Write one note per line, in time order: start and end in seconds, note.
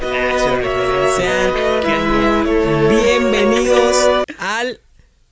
0.00 0.60 B3
0.00 1.82 F#4
0.00 0.61 B4
0.00 0.61 D#5
0.60 1.20 A#3
0.60 1.22 C#5
0.60 1.23 E5
1.23 1.53 B3
1.23 2.46 B4
1.23 1.84 D#5
1.53 1.84 A3
1.82 2.44 G#3
1.82 3.03 E4
1.82 2.44 E5
2.44 3.04 A3
2.44 3.06 A4
2.44 3.65 C#5
3.04 3.65 A#3
3.04 4.24 F#4
3.04 3.64 C#5
3.64 4.24 B3
3.64 4.24 B4
3.64 4.24 D5